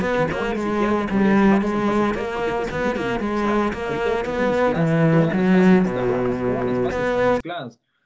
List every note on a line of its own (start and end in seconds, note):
0.00 0.26 B3
0.31 0.55 A#3
0.55 1.07 G#3
1.10 1.61 G3
1.61 2.14 G#3
2.14 2.67 A#3
2.71 2.95 B3
2.95 3.19 A#3
3.19 3.72 G#3
3.73 4.25 A#3
4.25 4.75 B3
4.75 5.28 E3
5.33 5.85 F#3
5.85 6.90 B2
6.90 7.40 B3